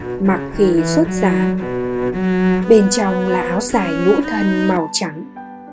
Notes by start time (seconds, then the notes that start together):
0.00 B2
0.27 C#3
0.54 D#3
0.77 E3
1.06 F#3
1.61 B2
2.13 F#3
2.63 B3
3.72 C#4
4.23 D#4